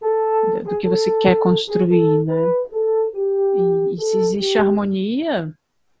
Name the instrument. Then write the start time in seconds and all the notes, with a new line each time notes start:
horn
0.01 A4
0.65 G#4
0.83 A4
1.68 G#4
1.90 A4
2.27 B4
2.72 A4
3.13 G4
3.98 A4
4.37 G4